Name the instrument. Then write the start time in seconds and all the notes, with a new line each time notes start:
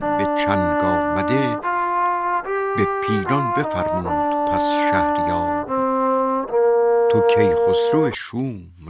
trombone
0.00 D4
1.63 F4
2.45 G4
3.25 F4
3.62 D#4
4.08 D4
5.66 C4
6.49 A#3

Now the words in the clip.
به چنگ آمده. به پیلان بفرمود پس شهریار. تو کیخسرو شوم